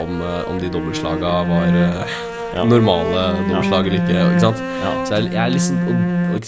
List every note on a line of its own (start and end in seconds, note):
0.00 0.61 A#3
0.61 1.25 D#3
1.30 1.92 F3
1.92 2.56 A#3
2.57 3.20 A3
3.20 3.84 G3
3.85 4.49 F3
4.49 5.13 C4
5.14 6.38 F3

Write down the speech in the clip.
om, eh, om de dobbeltslaga var Ja. normale dobbeltslag eller ikke. Ikke sant? Ja. Så jeg, jeg liksom og ikke